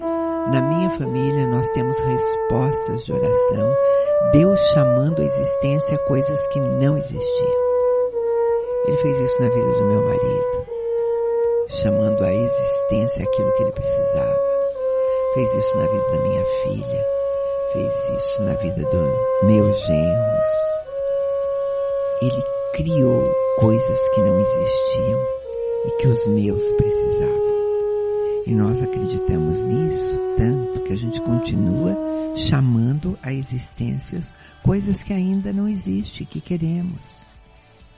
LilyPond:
\new Staff \with { instrumentName = "horn" } { \time 4/4 \tempo 4 = 59 e'4 a'2 b'8 cis''8 | d''4 cis''2 b'4 | ais'8 b'2 ais'4 cis''8~ | cis''4 c''8 cis''4 c''4.~ |
c''8 cis''2 c''4 dis''8~ | dis''8 cis''2 c''4.~ | c''4 ais'4 gis'2 | fis'2~ fis'8 e'8 dis'4 | }